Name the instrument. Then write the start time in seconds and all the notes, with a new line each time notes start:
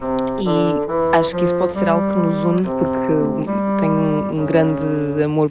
bassoon
0.00 C3
0.44 D3
0.86 E3
1.31 F3
1.74 G3
2.63 C3
3.45 G3
4.36 C#3